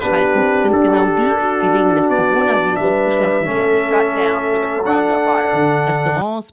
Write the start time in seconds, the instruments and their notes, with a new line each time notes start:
0.00 tuba B3, trombone D4, horn G4, trumpet B4
0.34 tuba C4
0.71 tuba D4, trumpet A4
1.39 horn F#4
2.09 tuba B3, trumpet D5
2.76 tuba G3, horn B4, trumpet E5
3.45 tuba A3, trombone C#4, horn A4
4.85 tuba D4, trombone D4, trumpet F#5
5.52 tuba D3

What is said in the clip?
schalten, sind genau die, die wegen des Coronavirus geschlossen werden. Restaurants,